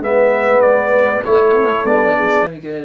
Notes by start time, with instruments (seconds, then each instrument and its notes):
0.00 tuba G#3, trombone B3, horn B4, trumpet E5
0.61 trumpet D5
1.24 tuba A3, trombone E4, horn A4, trumpet C#5
1.84 tuba B3, trombone D4, trumpet D5
2.16 horn G#4